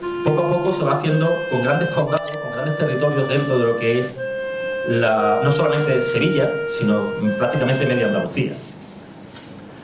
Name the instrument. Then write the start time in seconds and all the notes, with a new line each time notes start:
clarinet
0.00 F4
1.06 C5
2.05 D5
4.15 C5
5.17 A#4
7.22 C5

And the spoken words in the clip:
poco a poco se va haciendo con grandes condados, con grandes territorios dentro de lo que es no solamente Sevilla, sino prácticamente media Andalucía.